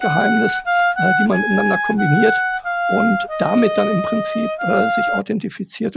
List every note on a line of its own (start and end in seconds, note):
0.00 0.64 F#5
0.64 0.95 F5
0.95 1.27 F#5
1.31 1.96 G#5
1.97 2.62 F#5
2.63 3.28 F5
3.28 4.57 D#5
4.57 5.21 F5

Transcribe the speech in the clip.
Geheimnis, äh, die man miteinander kombiniert und damit dann im Prinzip äh, sich authentifiziert